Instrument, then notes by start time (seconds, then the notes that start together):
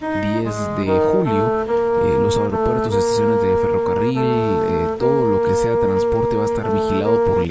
bassoon
0.01 D#4
0.45 G#3
0.85 D#3
1.24 A3
1.67 A#3
2.51 A3
2.89 A#3
4.14 A3
4.99 A#3
6.61 A3
7.03 A#3